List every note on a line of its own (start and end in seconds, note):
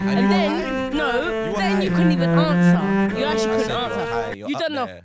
0.00 0.60 G3
0.62 0.92 C4
0.92 1.23 A#3
1.23 1.54 A3
1.55 1.86 G3
1.88 2.17 F3
2.17 2.48 E3
2.48 2.79 F3
2.79 3.10 G3
3.11 3.70 A3
3.70 4.32 A#3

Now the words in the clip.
And you were then high. no, You then you couldn't even answer. No, you actually I couldn't answer. High, you don't know.